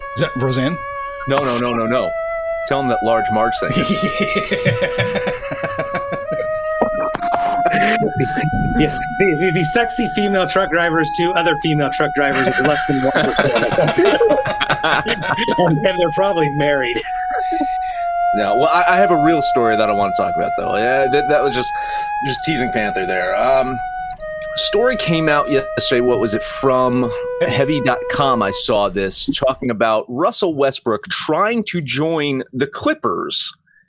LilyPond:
\new Staff \with { instrumentName = "flute" } { \time 4/4 \tempo 4 = 67 cis''2 e''4 fis''4 | dis''4 b'4 cis''4 dis''4 | f''4 fis''2. | gis''4 fis''2 gis''4~ |
gis''4 ais''8 gis''4. fis''4 | f''2. fis''4 | gis''4 fis''2 dis''4~ | dis''2 b'2 | }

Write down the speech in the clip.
Is that Roseanne? No, no, no, no, no. Tell him that large Marge thing. yeah, the, the, sexy female truck drivers to other female truck drivers is less than one percent, and, and they're probably married. No, well, I, I, have a real story that I want to talk about, though. Yeah, that, that was just just teasing Panther there. Um, story came out yesterday. What was it from Heavy.com? I saw this talking about Russell Westbrook trying to join the Clippers